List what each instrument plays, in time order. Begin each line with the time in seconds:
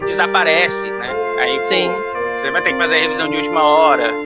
0.00 tuba G3, trombone G4, horn A#4, trumpet D5
1.05 tuba A3, trombone F4, horn C5, trumpet F5
2.13 tuba A#3, trumpet D5
2.67 tuba C4, horn A#4
3.19 tuba D4, horn A4, trumpet F5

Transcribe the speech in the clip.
desaparece, né? Aí, Sim. pô, você vai ter que fazer a revisão de última hora.